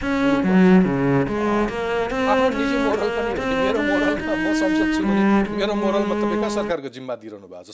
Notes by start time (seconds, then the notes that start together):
0.01 C#4
0.43 F#3
0.84 C#3
1.28 G#3
1.69 A#3
2.10 C4
2.52 C#4
2.94 A#3
3.36 C4
3.75 D4
4.20 D#4
5.03 G3
5.46 G#3